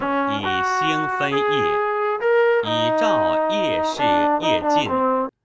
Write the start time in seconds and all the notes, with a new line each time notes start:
0.00 C#4
0.44 F#4
1.31 G#4
2.20 A#4
2.64 D#4
3.98 D4
4.41 D#4
4.62 D4
4.87 C4